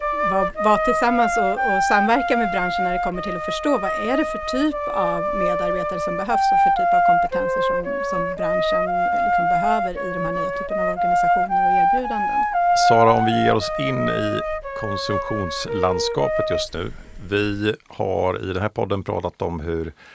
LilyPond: \new Staff \with { instrumentName = "flute" } { \time 4/4 \tempo 4 = 115 d''4 dis''4 f''4 g''4 | f''2 dis''2~ | dis''4 d''2. | g''4 f''4 c''4 cis''4 |
dis''4 f''2 cis''4~ | cis''8 dis''8 f''4 g''4 gis''4 | f''4 fis''8 f''8 dis''2 | cis''2 ais'4 dis''4 | }